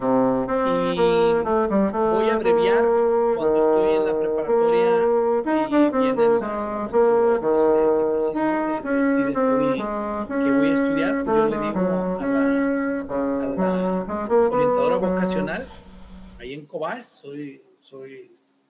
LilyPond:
\new Staff \with { instrumentName = "bassoon" } { \time 4/4 \tempo 4 = 124 c4 c'4 ais4 a8 g8 | a4 ais2 dis4~ | dis4~ dis16 ais2 dis'8 d'16~ | d'16 c'8 ais8 gis4 ais4 dis8.~ |
dis4~ dis16 dis'4 cis'4 c'8.~ | c'16 gis4 cis'2 a8 gis16~ | gis16 fis4 cis'4.~ cis'16 cis4 | fis4 gis8 ais8 b4 fis4 | }